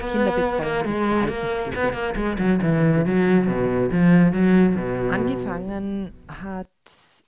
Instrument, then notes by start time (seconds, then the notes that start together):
cello
0.00 B3
0.63 A#3
0.84 G#3
1.28 A#3
1.75 B3
1.92 A#3
2.15 G#3
2.38 F#3
2.62 E3
3.05 F#3
3.46 B2
3.91 F3
4.32 F#3
4.75 B2